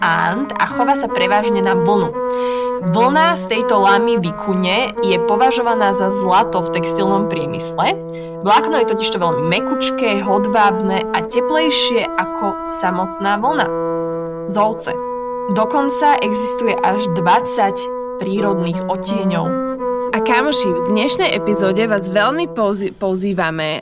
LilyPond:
\new Staff \with { instrumentName = "bassoon" } { \time 4/4 \tempo 4 = 85 gis4 cis'8 b8 ais4 b4 | fis4 b8 ais8 gis4 ais4 | b4 e2. | a4 b8 c'4 b8 a4 |
b4 e'2 e4~ | e4 b2.~ | b2 e8 fis8 g8 c'8 | b8 a8 b4 e2 | }